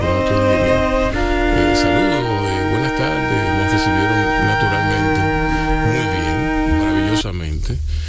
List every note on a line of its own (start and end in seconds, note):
0.00 1.12 C4
0.00 1.11 D#4
0.00 1.12 C5
0.00 1.12 D#5
1.12 2.22 D4
1.12 2.24 F4
1.12 7.21 A#4
1.12 2.23 F5
2.22 4.44 D#4
2.22 7.21 D#4
2.22 7.21 G5
4.45 6.12 D#3
6.14 7.21 D#4